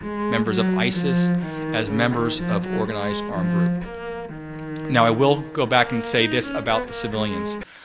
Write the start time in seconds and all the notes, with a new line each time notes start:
0.02 G#3
0.45 F#3
0.95 F3
1.42 D#3
1.86 C#3
2.15 D#3
2.39 F3
2.62 F#3
2.85 G#3
3.34 F3
3.83 A#3
4.29 D#3
5.71 A#3
6.18 D#4
6.42 C#4
6.68 B3
6.88 A#3
7.14 G#3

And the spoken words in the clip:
members of ISIS, as members of organized armed group. Now, I will go back and say this about the civilians.